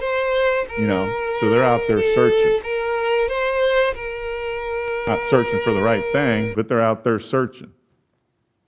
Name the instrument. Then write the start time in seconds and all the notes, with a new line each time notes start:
violin
0.00 C5
0.68 A#4
1.95 A4
2.63 A#4
3.28 C5
3.94 A#4